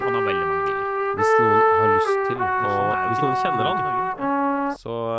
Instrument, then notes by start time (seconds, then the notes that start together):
trombone
0.00 G4
1.17 A4
2.05 G4
2.38 F#4
4.17 C#4